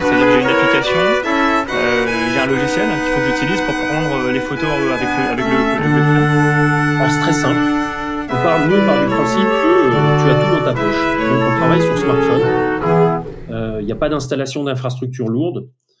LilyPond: <<
  \new Staff \with { instrumentName = "violin" } { \time 4/4 \tempo 4 = 145 b'4 cis''4 d''4 e''4 | fis''4 gis''4 fis''2~ | fis''2. gis''4~ | gis''4 e''4 fis''2~ |
fis''1 | e''4 d''4 cis''2 | d''2 e''4 cis''4 | b'4 a'2 gis'4 | }
  \new Staff \with { instrumentName = "trumpet" } { \time 4/4 fis'8 gis'8 ais'4 b'4 a'4 | b'1~ | b'1~ | b'4 a'2.~ |
a'1 | b'2 a'2~ | a'2 b'4. a'8~ | a'8 gis'4. fis'4 e'4 | }
  \new Staff \with { instrumentName = "clarinet" } { \time 4/4 d'4 e'4 fis'4 e'4 | fis'4 e'4 dis'2~ | dis'2. e'4 | b4 cis'4 d'2~ |
d'1 | b4 e'4. fis'8 g'4 | fis'2 e'2~ | e'8. d'16 cis'4 dis'4 b4 | }
  \new Staff \with { instrumentName = "double bass" } { \time 4/4 b2. cis'4 | dis'4 e'4 b2~ | b2. e'4 | d'4 a4 d2~ |
d2 d'2 | gis4 g4 a2 | d2 gis4 a4 | e4 fis4 b,4 e4 | }
>>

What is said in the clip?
Ça veut dire que j'ai une application. Euh, j'ai un logiciel qu'il faut que j'utilise pour prendre euh, les photos avec le, avec le, client? Alors, c'est très simple. On part, nous, on part du principe que tu as tout dans ta poche. Donc, on travaille sur smartphone. Il n'y a pas d'installation d'infrastructure lourde.